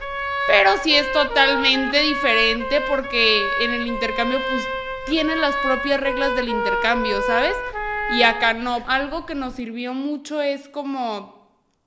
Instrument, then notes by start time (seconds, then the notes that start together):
oboe
0.00 C#5
0.89 C5
1.29 A#4
1.72 G#4
1.95 C#5
2.58 C5
3.03 C#5
3.86 C5
5.15 C#5
6.03 B4
6.47 A#4
6.89 B4
7.73 G#4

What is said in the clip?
pero sí es totalmente diferente porque en el intercambio, pues tiene las propias reglas del intercambio, ¿sabes? Y acá no. Algo que nos sirvió mucho es como